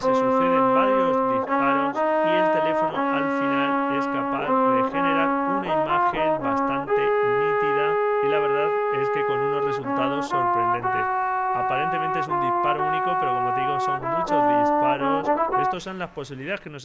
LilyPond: \new Staff \with { instrumentName = "trombone" } { \time 4/4 \tempo 4 = 122 c'2. cis'4 | dis'2 cis'2~ | cis'4 c'4 cis'4. dis'8 | f'8 dis'8 cis'4 gis'2~ |
gis'1 | cis'4 f'4 fis'2~ | fis'4 f'4 fis'2~ | fis'8 e'8 d'4. cis'8 d'16 e'16 fis'8 | }